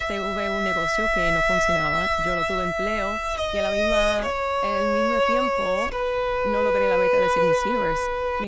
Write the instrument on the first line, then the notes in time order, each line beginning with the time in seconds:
violin
0.00 E5
3.36 D#5
4.22 C#5
5.91 B4